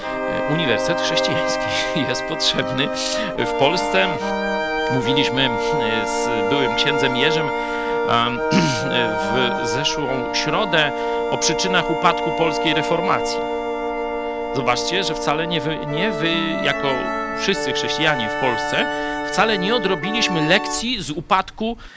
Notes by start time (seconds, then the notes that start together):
0.00 C3 D#4 G4 C5
2.52 C4 D#5
3.36 A#3 D4 A#4 F5
3.76 G#3
4.18 G3 D#4 G5
4.62 D#3
5.01 A#3 D4 F5
8.34 D#3 D#4 G5
8.78 F3
9.19 G3
9.60 D#3
10.01 A#3 D4 F5
15.86 A3 E5
16.29 G3
16.69 A3 C#4 A4
17.50 D3 D4 F#5
20.01 D4 F#4 A5